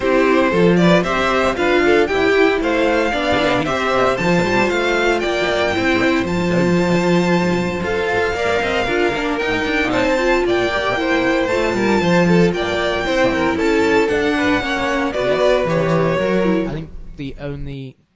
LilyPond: <<
  \new Staff \with { instrumentName = "violin" } { \time 4/4 \tempo 4 = 115 c''4. d''8 e''4 f''4 | g''4 f''2 e''4 | a''4 f''4 g''2 | a''2. f''4~ |
f''2 g''4 a''4 | g''2 a''2 | g''2 a''4 fis''4~ | fis''4 d''4 cis''2 | }
  \new Staff \with { instrumentName = "violin" } { \time 4/4 g'4 a'8 b'8 c''4 b'8 a'8 | g'4 c''4 d''4 c''4~ | c''2 d''4 c''4~ | c''1 |
d''8 dis''8 ais'2 c''4 | d''4 c''4. ais'8 c''8 a'8 | d''4 c''8 ais'8 a'4. b'8 | cis''4 b'2 ais'4 | }
  \new Staff \with { instrumentName = "viola" } { \time 4/4 e'4 f'4 g'4 f'4 | e'2 d'4 g'4 | f'2. e'4 | f'2. a'4 |
ais'4 f'8 d'8 dis'4. f'8~ | f'8 g'8 e'4 f'2~ | f'4 e'2 d'4 | cis'4 fis'4 g'4 fis'8 e'8 | }
  \new Staff \with { instrumentName = "cello" } { \time 4/4 c'4 f4 c'4 d'4 | e'4 a4 b4 c'4 | f8 g8 a4 ais4 c'4 | f2. f'4 |
ais8 c'8 d'8 ais8 dis'8 d'8 c'4 | ais2 a8 g8 f4 | ais4 c'4 cis'4 d'4 | ais4 b4 e4 fis4 | }
>>